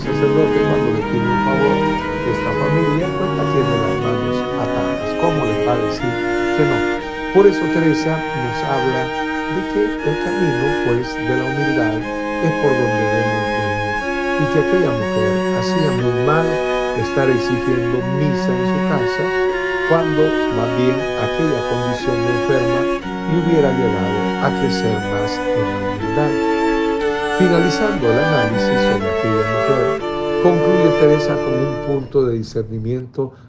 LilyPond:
<<
  \new Staff \with { instrumentName = "violin" } { \time 4/4 \tempo 4 = 60 gis'4 ais'4 b'4 cis''4 | dis''2 f''4 g''4~ | g''2 gis''4 g''4 | gis''2. ais''4 |
gis''2 ais''2~ | ais''4 gis''2 fis''4~ | fis''2 a''4 fis''4 | g''8 fis''8 e''4 d''2 | }
  \new Staff \with { instrumentName = "violin" } { \time 4/4 dis'4 ais'4. gis'8 fis'4~ | fis'4 gis'4 ais'2~ | ais'1 | c''2 cis''2 |
dis''4 cis''2. | dis''2 cis''4 ais'4~ | ais'4 b'4 a'2 | d''8 b'8 cis''4 a'2 | }
  \new Staff \with { instrumentName = "viola" } { \time 4/4 b4 dis'2 cis'4 | b8 cis'8 dis'4 f'4 dis'4~ | dis'2 f'4 dis'4~ | dis'2 f'4 fis'4~ |
fis'4 f'4 fis'2~ | fis'2 f'4 cis'4~ | cis'4 d'4 e'4 d'4~ | d'4 a'8 g'8 f'2 | }
  \new Staff \with { instrumentName = "cello" } { \time 4/4 gis4 g4 gis4 ais4 | b4 c'4 d'4 dis'4 | dis4 dis'4 d'4 dis'4 | gis2 cis'4 fis4 |
b4 cis'4 fis4 fis'8 f'8 | dis'8 cis'8 b4 cis'4 fis4~ | fis4 b4 cis'4 d'8 cis'8 | b8 g8 a4 d2 | }
>>